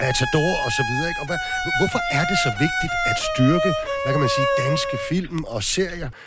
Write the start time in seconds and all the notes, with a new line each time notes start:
0.00 G#5
1.27 F#5
1.91 F5
2.56 F#5
2.88 F5
3.21 D#5
3.86 C#5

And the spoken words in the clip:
Matador og så videre. Ikke? Og hvad, hvorfor er det så vigtigt at styrke, hvad kan man sige, danske film og serier?